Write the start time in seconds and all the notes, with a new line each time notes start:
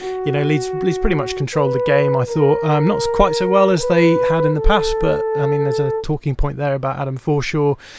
0.00 F#4
1.53 B4
2.27 A#4
3.79 B4
4.54 A4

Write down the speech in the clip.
you know Leeds Leeds pretty much controlled the game. I thought um, not quite so well as they had in the past, but I mean there's a talking point there about Adam Forshaw